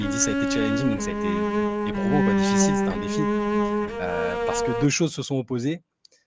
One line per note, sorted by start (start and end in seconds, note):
0.00 0.97 C#4
0.97 1.94 G#3
1.94 2.90 G3
2.92 3.88 G#3
3.88 4.85 A#3